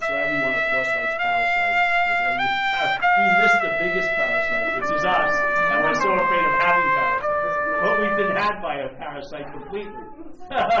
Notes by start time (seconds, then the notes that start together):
0.01 E5
1.18 F5
2.38 G5
3.01 F5
3.60 E5
4.80 D5
6.00 C5
7.21 D5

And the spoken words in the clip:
So everyone, of course, writes parasites because every we miss the biggest parasite, which is us, and we're so afraid of having parasites. But we've been had by a parasite completely.